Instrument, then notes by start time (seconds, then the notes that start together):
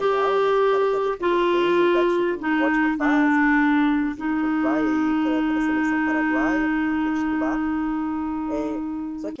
clarinet
0.00 G4
1.19 F4
2.39 D#4
2.97 D4
4.17 D#4